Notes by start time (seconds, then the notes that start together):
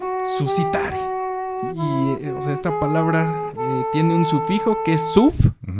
0.00 F#4
0.43 G4
0.87 F#4
1.74 E4
2.21 F#4
2.64 G#4
3.55 A4